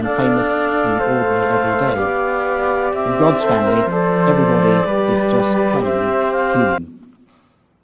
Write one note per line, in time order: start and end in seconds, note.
0.00 0.97 D4
0.00 1.95 A4
0.00 0.99 D5
0.00 2.93 F5
0.99 1.96 A3
0.99 1.96 C5
1.95 2.92 B3
1.95 3.39 G4
1.95 3.42 D5
2.93 3.86 C4
2.93 3.90 E5
3.39 3.63 A4
3.39 4.86 C5
3.65 3.89 A#4
3.86 4.82 F3
3.86 4.86 A4
3.86 5.84 D5
4.85 5.80 G3
4.85 6.78 G4
4.85 5.83 B4
5.80 6.77 C4
5.80 6.78 C5
5.80 6.32 E5
6.32 6.78 F5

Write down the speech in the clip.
and famous and the ordinary everyday. In God's family, everybody is just plain human.